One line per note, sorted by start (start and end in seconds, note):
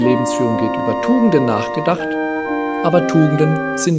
0.00 0.48 D4
0.00 1.96 F4
0.00 1.94 D5
0.00 1.94 A#5
0.51 0.99 C4
1.00 1.93 A#3
1.93 2.42 D#4
1.93 2.44 D#4
1.93 2.90 A#4
1.93 3.87 G5
2.44 2.92 D4
2.44 2.92 F4
2.92 3.87 C4
2.92 3.87 G4
2.92 3.40 D#5
3.40 3.87 C#5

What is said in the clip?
Lebensführung geht, über Tugenden nachgedacht, aber Tugenden sind